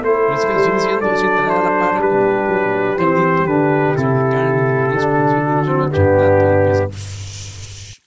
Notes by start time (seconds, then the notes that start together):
0.00 A3 E4 A4 C5
0.54 G3
1.01 F#3 D4 D5
1.49 C5
1.98 G3 G4 B4
2.48 F#3
2.97 E3 C4 C5
3.46 D3 D4 B4
3.95 C3 E4 A4
4.95 D3 D4
5.44 F#4
5.65 C4
5.91 G2 B3 D4 G4